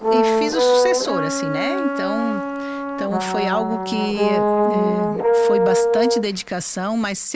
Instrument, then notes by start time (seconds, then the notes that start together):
trombone
0.00 A3
0.52 B3
1.05 C#4
3.09 F#3
4.16 G#3
5.20 A#3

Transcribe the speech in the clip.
e fiz o sucessor, assim, né? Então, então foi algo que eh, foi bastante dedicação, mas se